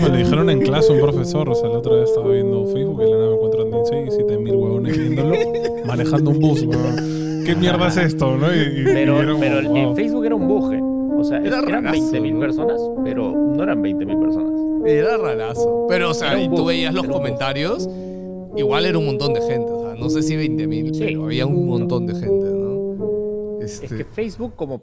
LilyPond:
\new Staff \with { instrumentName = "tuba" } { \time 4/4 \tempo 4 = 81 f8 g8 a8 f8 ais8 a8 g4 | a4 ais8 gis8 g8 dis8 ais4 | dis1 | dis'4 d'4 c'4 d'4 |
dis'4 ais8 c'8 d'4 dis'4 | a4 ais4 c'4 cis'4 | fis4 gis4 ais4 dis4~ | dis4 f4 g4 gis4 | }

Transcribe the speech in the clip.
me lo dijeron en clase un profesor. O sea, la otra vez estaba viendo Facebook y de la nada me encuentro en Dinsei y 7000 huevones viéndolo manejando un bus. weón. ¿Qué mierda es esto? ¿no? Y, y- y Pero, era wow. Facebook era un bug, ¿eh? O sea, Era eran rarazo, 20.000 ¿no? personas, pero no eran 20.000 personas. Y era rarazo. Pero, o sea, y tú bug, veías los comentarios, igual era un montón de gente. O sea, no sé si 20.000, Sí. pero había un montón de gente, ¿no? Este, Es que Facebook como